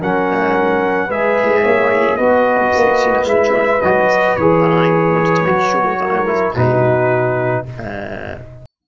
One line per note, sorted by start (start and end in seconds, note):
0.00 1.08 F#3
0.00 1.09 C#4
0.00 1.06 A#4
0.00 1.11 F#5
1.06 1.63 G#3
1.06 2.19 G#4
1.06 1.61 B4
1.06 2.16 E5
1.62 2.17 A#3
1.62 2.17 C#5
2.16 2.72 B3
2.16 3.25 F#4
2.16 5.99 B4
2.16 3.25 D#5
2.75 3.24 A#3
3.24 3.79 G#3
3.24 3.80 E4
3.24 3.81 E5
3.81 4.36 F#3
3.81 4.38 F#4
3.81 4.36 D#5
4.36 5.45 E3
4.36 5.46 G#4
4.36 6.54 C#5
5.45 6.55 F#3
5.45 6.26 F#4
6.00 6.54 A#4
6.26 6.53 E4
6.54 7.65 B2
6.54 7.66 D#4
6.54 7.63 F#4
6.54 7.65 B4